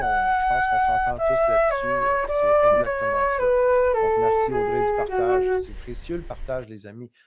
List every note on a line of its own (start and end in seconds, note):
0.00 1.12 F#5
1.18 1.70 E5
1.70 2.26 C#5
2.28 2.84 D5
2.84 3.38 C#5
3.38 3.93 B4
3.93 4.49 A4
4.50 5.06 G#4
5.07 5.64 F#4